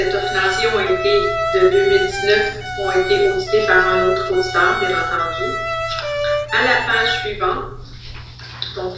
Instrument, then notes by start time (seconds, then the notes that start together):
violin
0.00 F#5
0.84 E5
1.70 F#5
2.11 G5
2.60 F#5
3.46 E5
4.31 F#5
5.18 E5
6.02 D5
6.48 A5
6.89 F#5